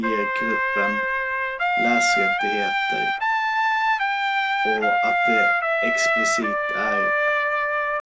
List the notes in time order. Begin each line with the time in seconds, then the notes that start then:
0.02 C5
1.59 F5
2.38 G5
3.20 A5
3.99 G5
4.81 F5
5.61 E5
6.43 D5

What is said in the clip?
ge gruppen läsrättigheter och att det explicit är